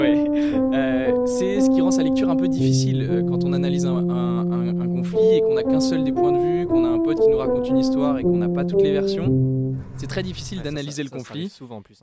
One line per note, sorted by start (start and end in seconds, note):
0.00 0.51 D4
0.52 1.03 C4
1.04 1.55 B3
1.55 2.57 C4
2.57 3.07 C3
3.07 5.12 F3
5.13 5.64 A3
5.64 6.15 C4
6.16 6.67 F4
6.69 7.17 E4
7.17 7.42 A3
7.44 7.67 B3
7.67 8.19 C4
8.22 8.72 F3
8.72 9.23 G3
9.24 9.75 C3